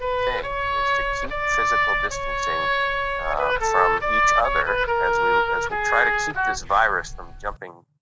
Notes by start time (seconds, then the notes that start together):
0.00 B4
0.42 C#5
1.30 D5
2.10 C#5
3.38 B4
3.60 A4
4.01 D5
4.43 C#5
4.65 B4
4.87 A#4
5.70 G#4
6.35 F#4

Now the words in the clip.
thing is to keep physical distancing uh, from each other as we as we try to keep this virus from jumping